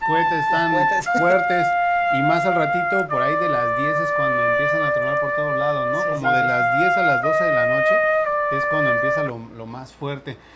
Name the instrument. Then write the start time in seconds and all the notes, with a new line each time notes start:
trumpet
0.00 A5
1.05 F5
3.09 D5
6.24 F5
7.22 D#5
8.25 D5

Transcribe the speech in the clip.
cohetes están cohetes. fuertes y más al ratito por ahí de las 10 es cuando empiezan a tronar por todos lados, ¿no? Sí, Como sí, de sí. las 10 a las 12 de la noche es cuando empieza lo, lo más fuerte.